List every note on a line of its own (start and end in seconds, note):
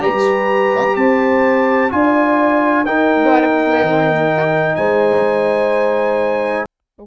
0.00 0.96 G3
0.00 1.90 G4
0.00 0.96 B4
0.00 0.95 A#5
0.95 1.91 C4
0.95 1.91 C5
0.95 1.91 A5
1.90 2.86 D4
1.90 2.85 F4
1.90 2.86 D5
1.90 2.85 G#5
2.85 3.81 D#4
2.85 6.66 D#4
2.85 4.77 A#4
2.85 4.75 G5
3.81 4.76 D#3
4.75 6.66 G#3
4.75 6.66 C5
4.75 6.65 G#5